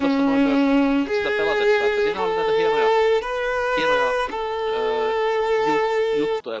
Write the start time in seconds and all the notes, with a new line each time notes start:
0.00 C#4
1.07 G#4
2.17 A4
3.21 B4
4.31 A4